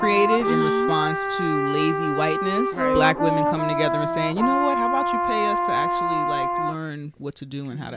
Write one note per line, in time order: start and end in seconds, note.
0.00 0.39 F4
0.40 2.75 G4
2.75 3.15 C4
3.18 3.55 D4
3.55 4.34 E4
4.39 6.75 F4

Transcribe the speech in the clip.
created in uh-huh. response to lazy whiteness. Right. Black women coming together and saying, you know what? How about you pay us to actually like learn what to do and how to